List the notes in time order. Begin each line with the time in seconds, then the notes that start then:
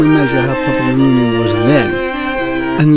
0.00 D#4 G4 A#4 G5
0.28 D4 F4
0.48 C4 D#4 C5 A5
0.95 A#3 F4 D5 A#5
1.54 G5
1.89 C4 C5
2.12 D4
2.38 C3 E4
2.59 A#4